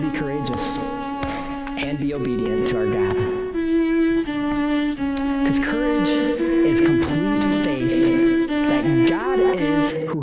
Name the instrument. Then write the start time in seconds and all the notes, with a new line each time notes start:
viola
0.00 C#4
2.15 F#4
3.54 E4
4.25 D4
4.96 C#4
5.65 D4
6.38 E4
7.07 D4
7.79 E4
8.48 D4
8.82 E4
9.21 F#4
9.58 D4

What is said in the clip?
be courageous and be obedient to our God. Because courage is complete faith that God is who